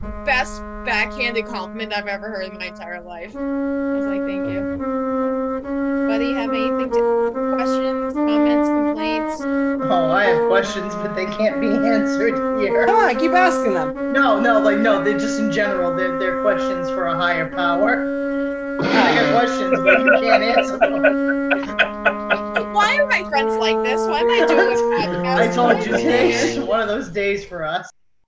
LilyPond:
\new Staff \with { instrumentName = "bassoon" } { \time 4/4 \tempo 4 = 72 gis1 | cis'4.~ cis'16 c'4 cis'4 c'16~ | c'16 ais8 c'4 d'4 dis'8 cis'8 c'16~ | c'16 ais8 gis4 cis'4 c'8 ais8 c'16~ |
c'8. cis'2 c'4~ c'16~ | c'4 cis'2 c'4~ | c'4 cis'4 gis2 | a4 ais4 f4 ais,4 | }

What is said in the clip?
best backhanded compliment I've ever heard in my entire life." I was like, "Thank you." Buddy, you have anything to questions, comments, complaints? Oh, I have questions, but they can't be answered here. Come on, keep asking them. No, no, like no, they're just in general. They're they're questions for a higher power. I got questions, but you can't answer them. Why are my friends like this? Why am I doing a podcast? I told you today's one of those days for us.